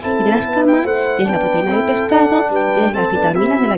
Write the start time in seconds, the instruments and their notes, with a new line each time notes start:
0.00 tuba C4, trombone E4, horn A4, trumpet A5
0.43 tuba B3, horn B4
0.67 trumpet G5
0.83 tuba A3, horn C5, trumpet F#5
1.23 tuba B3, trombone D4, horn B4, trumpet G5
1.67 tuba C4, trombone E4, horn A4
2.09 trombone D4, tuba D4, trumpet F#5
2.49 tuba G3, horn B4, trumpet G5
2.91 tuba A3, trombone C4, horn A4, trumpet A5
3.13 tuba B3, trombone D4
3.34 tuba C4, trombone E4, horn G4, trumpet E5
3.54 horn F#4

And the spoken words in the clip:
y de la escama, tienes la proteína del pescado y tienes las vitaminas de la